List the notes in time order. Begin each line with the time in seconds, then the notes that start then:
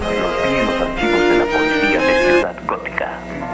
0.00 G#3 G#4 C5 D#5
0.24 A#3
0.48 C4
0.95 D4 F4 A#4 F5
1.47 D#4 G5
1.69 D4
1.95 C4 C5 G#5
2.18 D4 F4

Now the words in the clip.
Los vi en los archivos de la policía de Ciudad Gótica.